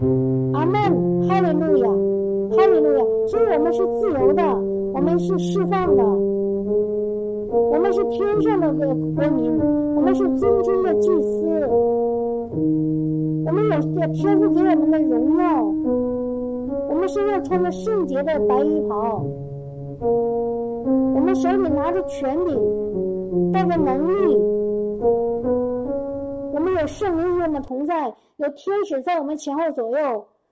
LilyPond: \new Staff \with { instrumentName = "tuba" } { \time 4/4 \tempo 4 = 72 c4 f4 g4 a4 | ais4 g4 f4 g4 | gis4 ais4 dis4 dis'8 d'8 | c'8 ais8 gis4 ais4 dis4~ |
dis4 dis'2 b4 | cis'4 fis4 gis4 cis4 | ais4 c'4 cis'4 gis8 fis8 | f8 fis8 gis4 ais8 b8 cis'4 | }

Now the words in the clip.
阿门，哈利路亚，哈利路亚。所以我们是自由的。我们是释放的，我们是天上的个国民，我们是尊君的祭司，我们有天赋给我们的荣耀，我们身上穿着圣洁的白衣袍，我们手里拿着权柄，带着能力，我们有圣灵与我们同在，有天使在我们前后左右。